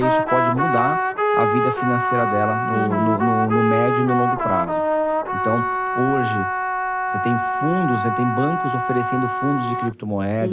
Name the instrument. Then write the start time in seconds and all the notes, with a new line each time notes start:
trombone
0.01 D#4
0.27 E4
0.57 F#4
1.17 G#4
1.76 F#4
2.90 E4
3.19 F#4
3.50 G#4
4.08 F#4
4.38 E4
4.67 D#4
5.26 F#4